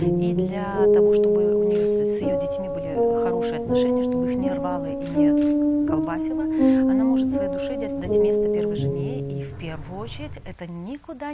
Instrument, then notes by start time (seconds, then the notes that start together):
tuba
0.00 F3
0.35 F#3
0.74 G#3
2.22 C#4
2.94 A#3
3.68 B3
4.41 C#4
5.14 D4
5.88 D#4
6.58 C4
7.31 C#4
8.07 G#3
8.77 C#3